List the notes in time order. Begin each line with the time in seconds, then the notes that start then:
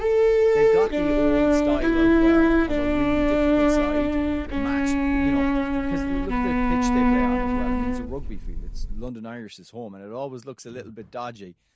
0.00 A4
0.90 D4
1.82 E4
2.68 D4
4.50 C#4
6.28 B3